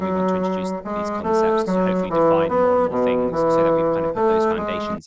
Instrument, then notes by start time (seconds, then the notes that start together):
bassoon
0.00 F#3
0.84 G#3
1.22 A3
1.66 F#3
2.09 E3
2.48 B3
2.90 B2
3.31 E3
4.14 A3
4.55 G#3